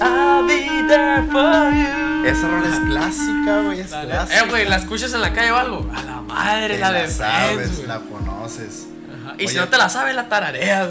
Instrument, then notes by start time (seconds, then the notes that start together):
clarinet
0.00 F4
0.65 D#4
1.26 D4
1.90 D#4
3.14 D4
3.75 D#4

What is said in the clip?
I'll be there for you. Esa rola es clásica, güey, es La clásica. eh, güey, ¿la escuchas en la calle o algo? A la madre, Te la de la sabes, Friends, la conoces. Ajá. Y si Oye. no te la sabes, la tarareas,